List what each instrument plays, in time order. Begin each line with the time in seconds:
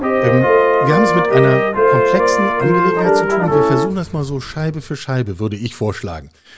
0.00 tuba C4, trombone G4, horn C5, trumpet D#5
0.22 tuba A#3
0.41 tuba A3, trombone F4
0.87 tuba A#3, horn A#4, trumpet D5
1.29 tuba G3, trombone G4, trumpet D#5
1.73 tuba A3, trombone F4, horn C5, trumpet C5
2.16 tuba A#3, trumpet D5
2.41 horn A#4
2.61 tuba F3, trumpet C5
2.82 horn A4
2.96 trombone D#4
3.03 tuba G3, trombone D4, trumpet A#4
3.28 trombone E4, horn G4
3.38 trombone D4, horn F4
3.46 tuba A3, trombone C#4, horn E4, trumpet A4